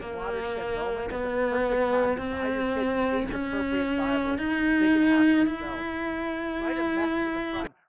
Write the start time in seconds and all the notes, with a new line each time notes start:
0.00 A#3
1.10 B3
2.17 C4
3.31 C#4
4.38 D#4
5.46 E4